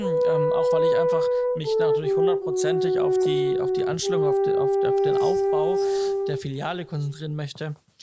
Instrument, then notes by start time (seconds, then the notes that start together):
horn
0.00 B4
1.63 A4
2.02 G4
2.40 F#4
4.02 G4